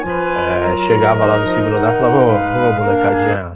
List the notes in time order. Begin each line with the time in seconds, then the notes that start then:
0.00 F3 F4 G#5
0.08 B4
0.60 F#3 A#4 A#5
1.15 D#4 D#5
1.44 F3
1.70 D#3 F#5
2.27 G#3 B4 F5
2.80 A#3 D4 A#4
3.12 G#4